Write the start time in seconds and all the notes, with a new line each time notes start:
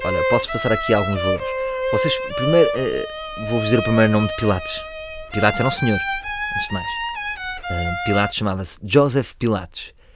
0.00 C5
0.47 E5
1.15 D5
1.38 C5
2.30 D5
2.75 D#5
5.31 F5
5.76 G5
6.23 G#5
6.69 A#5
7.15 G#5
7.36 F#5
7.62 F5